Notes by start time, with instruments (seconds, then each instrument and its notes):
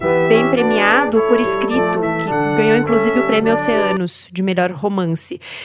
0.00 tuba E3, trombone B3, horn G4, trumpet E5
0.30 trombone C#4
0.56 tuba B3, trombone D4, horn F#4, trumpet D5
0.88 horn G#4
1.11 tuba A3, trombone E4, horn A4, trumpet C#5
1.44 tuba G3
1.69 tuba F3, trombone A3, trumpet D5
1.99 tuba E3, trumpet E5
2.26 tuba D3, trombone D4, trumpet F#5
2.85 tuba A3, trombone C#4, trumpet E5
3.13 tuba G3
3.41 tuba F#3, trombone D4, trumpet D5
3.71 tuba G3, horn B4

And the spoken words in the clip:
bem premiado por escrito, que ganhou inclusive o prêmio Oceanos de melhor romance.